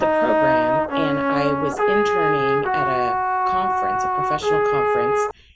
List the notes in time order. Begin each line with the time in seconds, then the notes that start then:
0.00 D#4
0.88 C#4
1.78 G#4
2.65 F#4
4.41 G#4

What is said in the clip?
the program and I was interning at a conference, a professional conference,